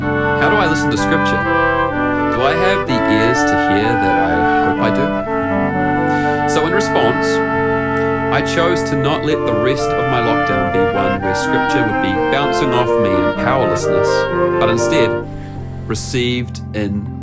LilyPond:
<<
  \new Staff \with { instrumentName = "flute" } { \time 4/4 \tempo 4 = 126 a'2 b'4 c''4 | d''2 e''4 fis''4 | g''4 fis''4 e''2 | fis''2 e''2~ |
e''2.~ e''8 d''8~ | d''8 f''2. g''8~ | g''2 f''8 dis''8 d''4 | dis''4 d''8 c''4. d''4 | }
  \new Staff \with { instrumentName = "oboe" } { \time 4/4 fis'2 g'2~ | g'8 a'8 b'4 a'2 | b'4 fis'4 b'4 a'4~ | a'1~ |
a'1~ | a'8 d''2~ d''8 c''8 ais'8~ | ais'4 c''2 ais'4~ | ais'8 a'8 ais'4. a'8 ais'4 | }
  \new Staff \with { instrumentName = "clarinet" } { \time 4/4 d'2. e'4 | d'4 g'4 e'4 d'4~ | d'2. cis'4 | d'2 cis'2~ |
cis'2.~ cis'8 f'8~ | f'8 a'2 ais'4 d'8 | c'8 dis'4. f'2 | dis'8 f'8 g'4 f'2 | }
  \new Staff \with { instrumentName = "bassoon" } { \time 4/4 d2 g4 e4 | b,4 b4 cis'4 d'4 | b4 a4 g4 a8 g8 | fis8 e8 d4 a2~ |
a2.~ a8 d8~ | d4. d'8 c'8 ais8 c'8 d'8 | dis'8 d'8 c'8 ais8 a4 ais8 d'8 | g8 f8 dis4 f4 ais,4 | }
>>